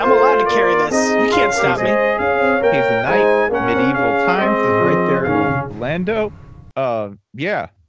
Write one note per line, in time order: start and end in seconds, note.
0.00 0.48 A3
0.00 0.90 F4
0.00 0.43 C5
0.00 0.45 C5
0.43 0.89 A#3
0.43 0.87 A#4
0.43 0.88 D5
0.89 1.33 C4
0.89 1.30 D#4
0.89 1.53 G#4
0.89 1.32 D#5
1.30 1.74 C#4
1.30 1.52 F4
1.30 1.75 F5
1.53 1.77 G4
1.53 1.75 A#4
1.74 2.17 G#3
1.74 2.60 G#4
1.74 2.19 C5
1.74 2.18 D#5
2.18 2.39 C#4
2.18 3.05 C#5
2.18 2.62 F5
2.39 2.61 C4
2.60 3.06 A#3
2.60 3.04 A#4
2.60 3.06 G5
3.05 3.49 G#3
3.05 3.50 D#4
3.05 3.48 C5
3.05 3.49 G#5
3.48 3.70 A#3
3.48 4.37 C#4
3.48 3.92 A#4
3.48 3.93 F#5
3.74 3.95 C4
3.93 4.36 C#4
3.93 5.68 G#4
3.93 4.36 F5
4.36 4.78 G#3
4.36 5.25 C4
4.36 5.23 D#5
4.78 5.22 F3
5.23 5.46 D#3
5.23 5.69 C#4
5.23 5.66 F5
5.49 5.71 C#3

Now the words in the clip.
I'm allowed to carry this. You can't stop He's a- me. He's a knight. Medieval times is right there in Orlando. Uh, yeah,